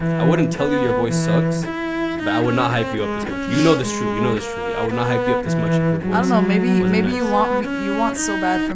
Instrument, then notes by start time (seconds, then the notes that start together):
cello
0.00 E3
0.57 B3
1.08 E3
1.65 E4
2.19 D#4
2.44 C#4
2.73 C4
2.98 G#3
3.29 C#4
3.82 G#3
4.38 A#3
4.90 B3
5.45 E3
6.03 F#3
7.10 B3
7.64 C#4
8.16 D#4